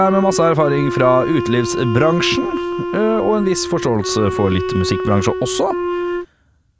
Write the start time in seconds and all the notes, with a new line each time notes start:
0.00 F#4
0.57 F4
3.99 F#4
5.67 F4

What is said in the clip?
her med masse erfaring fra utelivsbransjen, øh, og en viss forståelse for litt musikkbransje også,